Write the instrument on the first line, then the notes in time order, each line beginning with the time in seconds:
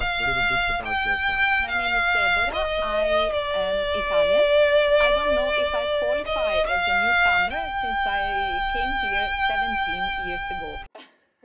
violin
0.00 F5
0.84 G5
1.67 F5
2.53 D#5
3.32 D5
6.25 D#5
6.66 F5
7.50 G5